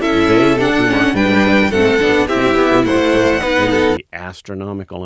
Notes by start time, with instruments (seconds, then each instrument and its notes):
0.00 cello C#4, viola E4, violin A4 E5
0.59 viola D4, cello D4, violin F#5
0.86 viola C#4
1.14 cello G3, viola D4, violin B4 G5
1.70 cello A3, viola C4, violin A4 F#5
1.99 cello B3, viola D4
2.26 cello C4, viola E4, violin G4 E5
2.55 cello B3
2.84 cello A3, violin C5 F#5
3.40 cello B3, viola D#4, violin B4
3.70 violin A4